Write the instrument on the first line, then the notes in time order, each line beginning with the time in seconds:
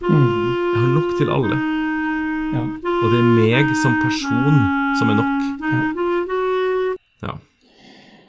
clarinet
0.01 F4
1.39 D#4
2.82 F4
3.49 D#4
4.19 C#4
5.58 D#4
5.93 F4
6.26 F#4